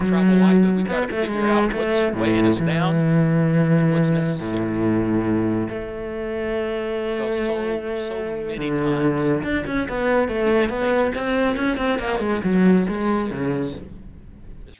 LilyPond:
\new Staff \with { instrumentName = "cello" } { \time 4/4 \tempo 4 = 140 fis2 b8 a8 gis4 | a4 a,4 e2~ | e2~ e16 a,4.~ a,16~ | a,4~ a,16 a2~ a8.~ |
a1 | d2 d'8 cis'8 b4 | a4 b4 c'4 cis'8 c'8 | ais8 gis8 fis4 gis4 cis4 | }